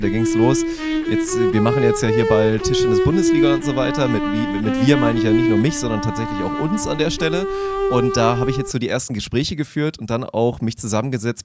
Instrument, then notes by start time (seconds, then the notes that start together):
viola
0.02 E4
0.77 D#4
1.04 E4
1.27 F#4
1.54 G#4
2.02 A4
2.60 F#4
3.09 E4
3.61 D4
4.63 C4
4.87 D4
5.13 E4
5.65 D4
7.17 G4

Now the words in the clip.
Da ging es los. Jetzt, wir machen jetzt ja hier bald Tischtennis Bundesliga und so weiter. Mit, mit wir meine ich ja nicht nur mich, sondern tatsächlich auch uns an der Stelle. Und da habe ich jetzt so die ersten Gespräche geführt und dann auch mich zusammengesetzt